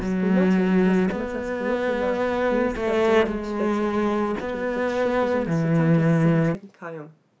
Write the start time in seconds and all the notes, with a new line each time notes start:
0.00 F#3
1.11 B3
2.76 A3
3.26 G#3
4.40 B3
5.46 E3